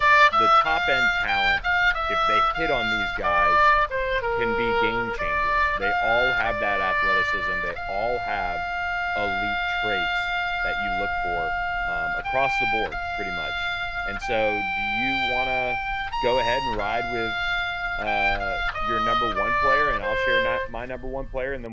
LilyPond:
\new Staff \with { instrumentName = "oboe" } { \time 4/4 \tempo 4 = 93 d''8 e''8 f''4 g''8 f''8 e''4 | f''4 d''4 c''8 ais'4. | d''4 f''4 d''2 | f''1~ |
f''2. g''4 | f''2 g''2~ | g''4 ais''4 f''2 | g''8 f''8 dis''4 d''4 c''4 | }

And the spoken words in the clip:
The top end talent, if they hit on these guys, can be game changers. They all have that athleticism, they all have elite traits that you look for um, across the board, pretty much. And so, do you want to go ahead and ride with uh, your number one player, and I'll share not my number one player, and then